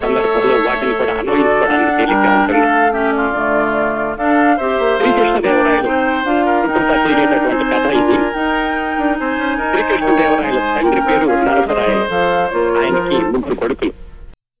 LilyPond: <<
  \new Staff \with { instrumentName = "flute" } { \time 4/4 \tempo 4 = 144 e''2. d''4 | fis''4 g''4 f''4 e''8 d''8~ | d''2 f''4 e''4 | f''4 g''2 f''4 |
g''2 gis''2 | g''2 gis''2 | g''4 gis''4 g''4 f''4 | dis''4 f''4 cis''4 c''4 | }
  \new Staff \with { instrumentName = "oboe" } { \time 4/4 cis''2. a'4~ | a'4 ais'4 a'4 g'8 f'8~ | f'2 a'4 c''4~ | c''4 d''4 c''4. ais'8~ |
ais'2 c''4 ais'4~ | ais'2 c''4 ais'8 c''8 | cis''4 c''4 ais'4 gis'8 ais'8 | c''2~ c''8 ais'4 a'8 | }
  \new Staff \with { instrumentName = "clarinet" } { \time 4/4 a'2. fis'4 | d'2. cis'4 | a2 d'4 g'4 | f'4 d'4 dis'4 f'4 |
dis'2. f'4 | dis'1~ | dis'2 cis'8 dis'8 f'8 g'8 | gis'4 a'4 f'2 | }
  \new Staff \with { instrumentName = "bassoon" } { \time 4/4 a2. d4 | d'4 g4 a2 | d2 d'4 c'8 ais8 | a4 ais4 c'4 d'4 |
dis'4 d'4 c'4 d'4 | dis'4. d'8 c'8 cis'8 dis'4 | dis4 gis4 ais8 c'8 cis'4 | gis8 g8 f4 ais4 f4 | }
>>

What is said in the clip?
సందర్భాలు వాటిని కూడా అన్వయించుకోవడానికి తేలిగ్గా ఉంటుంది. శ్రీకృష్ణదేవరాయలు చుట్టూతా తిరిగేటటువంటి కథ ఇది. శ్రీకృష్ణదేవరాయల తండ్రి పేరు నరసరాయలు. ఆయనకి ముగ్గురు కొడుకులు.